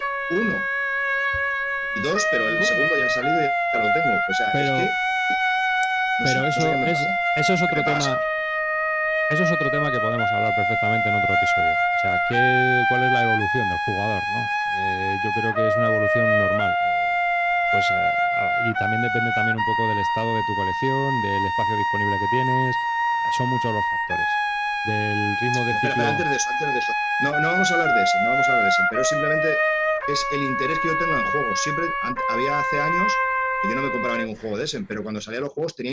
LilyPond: \new Staff \with { instrumentName = "trumpet" } { \time 4/4 \tempo 4 = 56 cis''2 dis''4 f''4 | fis''2 f''4. dis''8~ | dis''4. f''2 g''8~ | g''8 gis''2 dis''4 f''8~ |
f''4. fis''8. ais''4.~ ais''16~ | ais''2~ ais''8 gis''4.~ | gis''4. fis''8 f''4 dis''4 | cis''2 c''2 | }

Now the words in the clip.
uno. Y dos, pero el segundo ya ha salido y ya lo tengo. O sea, Pero- es que. No Pero sé, no eso, sé es, eso es ¿Qué otro tema. Eso es otro tema que podemos hablar perfectamente en otro episodio. O sea, ¿qué, ¿cuál es la evolución del jugador? ¿no? Eh, yo creo que es una evolución normal. Eh, pues, eh, y también depende también un poco del estado de tu colección, del espacio disponible que tienes. Son muchos los factores. Del ritmo de ciclo. espera, antes de eso, antes de eso. No, no vamos a hablar de ese, no vamos a hablar de ese, pero simplemente es el interés que yo tengo en juegos. Siempre, había hace años que yo no me compraba ningún juego de ese, pero cuando salían los juegos tenía